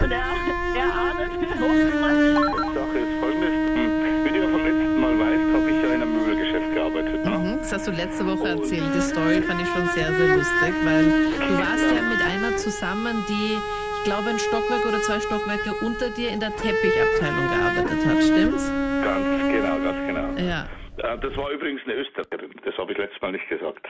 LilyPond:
\new Staff \with { instrumentName = "cello" } { \time 4/4 \tempo 4 = 94 f'2~ f'8 dis'8 d'4 | dis'1~ | dis'1~ | dis'4.~ dis'16 cis'8 dis'8 f'4 fis'16~ |
fis'16 f'8 dis'4 cis'8 dis'8 f'8 g'8 gis'16~ | gis'1~ | gis'2 a'4 f'4 | dis'4 cis'2. | }